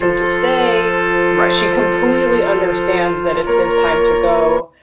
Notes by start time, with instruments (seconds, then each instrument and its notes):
0.00 bassoon F3, clarinet F4, oboe A4, flute C5
3.45 bassoon A#3, oboe A#4, flute C#5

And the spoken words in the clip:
him to stay. Right. She completely understands that it's his time to go.